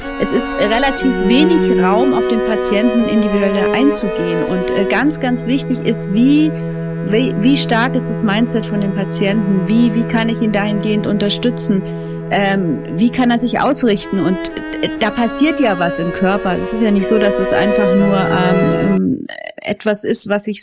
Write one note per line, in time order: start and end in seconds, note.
0.00 1.00 A#3
0.00 0.98 C#4
0.00 0.99 C#5
0.00 1.99 F#5
0.98 2.00 F#3
0.98 2.98 F#4
0.98 1.99 A#4
1.99 2.98 B3
1.99 14.99 B4
1.99 4.96 D#5
2.98 3.98 G#3
2.98 3.98 G#4
3.98 4.98 B3
3.98 4.50 A4
4.50 5.00 F#4
4.96 14.00 E3
4.96 16.00 G#4
4.96 16.96 E5
14.01 14.50 E4
14.50 14.99 D#4
14.99 15.99 C#4
14.99 16.99 C#5
15.99 16.99 A#3
15.99 18.00 F#4
16.99 17.97 B3
16.99 18.98 B4
16.99 17.98 D#5
17.97 18.97 E3
17.97 18.98 G#4
17.97 18.98 E5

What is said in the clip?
es ist relativ wenig Raum auf den Patienten individuell einzugehen. Und äh, ganz, ganz wichtig ist, wie wie, wie stark ist das Mindset von dem Patienten? Wie, wie kann ich ihn dahingehend unterstützen? Ähm, wie kann er sich ausrichten? Und äh, da passiert ja was im Körper. Das ist ja nicht so, dass es einfach nur ähm, ähm, etwas ist, was ich